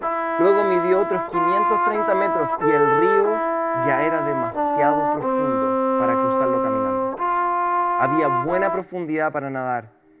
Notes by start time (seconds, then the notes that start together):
0.01 E4
1.33 F4
1.94 E4
2.60 A4
3.24 E4
4.54 D4
5.21 C4
7.17 F4
8.47 E4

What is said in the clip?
Luego midió otros 530 metros y el río ya era demasiado profundo para cruzarlo caminando. Había buena profundidad para nadar,